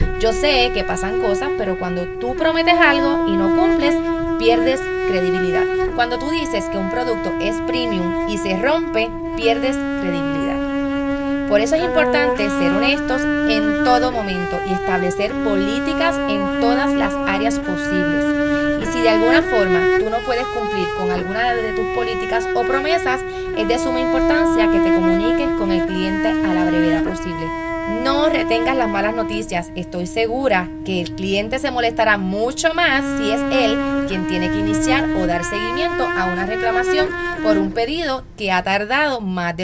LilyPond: \new Staff \with { instrumentName = "cello" } { \time 4/4 \tempo 4 = 51 fis'2 e'2 | fis'4 e'2. | cis'2 b8 cis'8 d'4 | g'4 cis'2 d'4 |
e'8 fis'8 gis'4 fis'2 | e'2 dis'4 e'4~ | e'4 dis'2. | cis'4 dis'4 f'4 fis'8 f'16 dis'16 | }